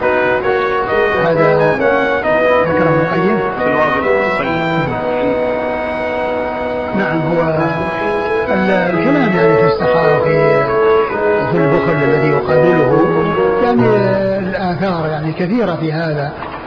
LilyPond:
<<
  \new Staff \with { instrumentName = "trumpet" } { \time 4/4 \tempo 4 = 135 b'4 cis''4 dis''4 e''8 gis''8 | fis''4 dis''4 cis''2 | dis''4 e''4 g''4 fis''4~ | fis''1~ |
fis''4 gis''2 fis''4 | e''2 dis''4 e''4 | cis''4 b'4 e''2 | dis''4 cis''2 b'4 | }
  \new Staff \with { instrumentName = "horn" } { \time 4/4 fis'2 ais'8 b'4. | cis''4 b'2 ais'4 | b'1~ | b'1~ |
b'1~ | b'4 cis''4 b'2 | a'4 gis'2 fis'4~ | fis'4 gis'4 fis'2 | }
  \new Staff \with { instrumentName = "trombone" } { \time 4/4 dis'4 fis'2 e'8 dis'8 | cis'4 dis'8 e'8 fis'2~ | fis'4 b4 e'4 dis'4~ | dis'1~ |
dis'4 e'2~ e'8 dis'8 | gis'4 a'4 fis'4 e'4~ | e'4 dis'4 cis'2 | b4. ais16 gis16 ais4 dis'4 | }
  \new Staff \with { instrumentName = "tuba" } { \time 4/4 b4 ais4 gis8 fis8 gis4 | ais4 b4 dis8 e8 fis4 | b4 g8 fis8 e4 b4~ | b1~ |
b4 e8 fis8 gis8 a8 b4 | e4 a4 b8 a8 gis4 | a4 gis4 cis'4 ais4 | b4 e4 fis4 b,4 | }
>>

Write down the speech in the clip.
هذا ذكره ابن القيم. في الوابل الصيد نعم هو الكلام يعني في السخاء وفي وفي البخل الذي يقابله يعني الآثار يعني كثيرة في هذا.